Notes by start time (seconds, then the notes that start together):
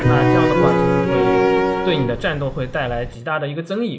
0.00 B2 D#4 F#4 B4
0.53 F3 C#4 G#4
1.03 F#3 F#4 A#4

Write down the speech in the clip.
那这样的话，就是会对你的战斗会带来极大的一个增益。